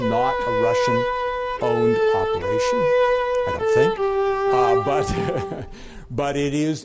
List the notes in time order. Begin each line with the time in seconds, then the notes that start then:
0.00 B4
1.61 A4
2.41 B4
3.58 A4
3.97 G4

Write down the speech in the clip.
not a Russian owned operation, I don't think, uh, but, but it is,